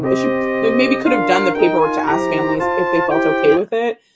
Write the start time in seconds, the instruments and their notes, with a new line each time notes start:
0.00 tuba C4, trombone G4, horn C5, trumpet D#5
1.01 tuba D4, trombone F4, horn A#4, trumpet F5
1.54 tuba D#4, trombone D#4, trumpet G5
1.80 trombone F4, trumpet G#5
2.05 tuba E4, trombone G4, horn C5, trumpet A#5
2.58 trombone F4, tuba F4, trumpet A5
3.08 tuba E4, trombone G4, trumpet G5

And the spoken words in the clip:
way she like maybe could have done the paperwork to ask mm-hmm. families if they felt okay yeah. with it.